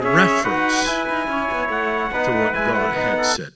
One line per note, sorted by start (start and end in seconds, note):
0.00 0.43 C#4
0.00 0.42 G#4
0.00 0.43 C#5
0.00 0.44 E5
0.43 0.85 D#4
0.43 0.86 F#4
0.43 1.27 B4
0.43 0.84 F#5
0.84 2.12 E4
0.84 1.08 E4
0.84 1.68 G#5
1.08 1.27 D#4
1.27 1.48 C#4
1.27 2.12 C#5
1.51 1.68 B3
1.68 2.10 A3
1.68 2.54 F#5
2.11 2.32 B3
2.11 2.54 D#4
2.11 3.17 B4
2.32 2.53 A3
2.54 2.75 G#3
2.54 2.94 E4
2.54 2.74 G#5
2.74 2.93 A3
2.74 3.37 F#5
2.93 3.35 B3
2.93 3.36 D#4
3.17 3.37 A4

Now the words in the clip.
reference to what God had said